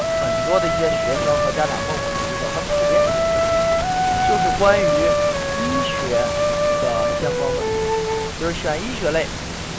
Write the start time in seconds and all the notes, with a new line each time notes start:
0.00 E5
1.14 D5
1.53 C#5
2.68 D5
3.06 E5
3.81 F#5
4.59 D5
5.32 C#5
6.10 D5
7.20 B4
7.58 A4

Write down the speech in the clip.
很多的一些学生和家长问我个很普遍的，就是关于医学的相关问题，就是选医学类。